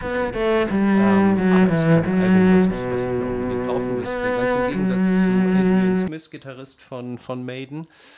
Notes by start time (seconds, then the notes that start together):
0.01 B3
0.33 A3
0.70 G3
1.37 F#3
1.69 E3
2.06 F#3
2.70 B2
4.04 B3
4.73 F#3